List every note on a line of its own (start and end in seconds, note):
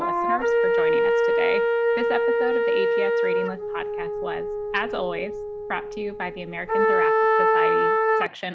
0.00 0.39 F4
0.41 3.52 A#4
3.52 6.68 G#4
6.68 8.26 A4